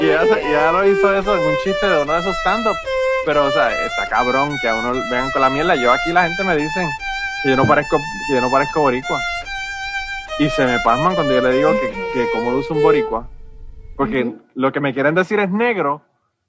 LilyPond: \new Staff \with { instrumentName = "violin" } { \time 4/4 \tempo 4 = 146 g'8 a'8 b'4 g'4 c''4 | d''4 e''2 c''4 | d''4 e''8 f''8 g''4 fis''4 | e''2 f''4 g''4 |
a''4 g''2 a''4~ | a''2 f''4 g''4~ | g''4 dis''4 f''8 dis''8 d''4 | c''4 ais'2 a'4 | }